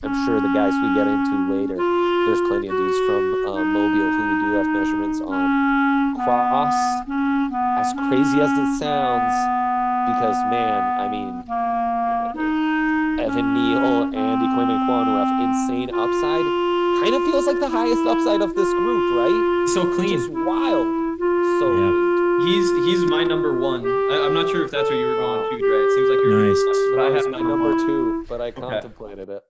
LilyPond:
\new Staff \with { instrumentName = "clarinet" } { \time 4/4 \tempo 4 = 68 cis'2 f'4 fis'4 | dis'2 cis'4 b4 | cis'8 b8 cis'4 b2~ | b4 ais4 dis'4 cis'4 |
c'2 f'2 | e'4 f'2 e'4 | f'2. g'4 | a'4 g'2 e'4 | }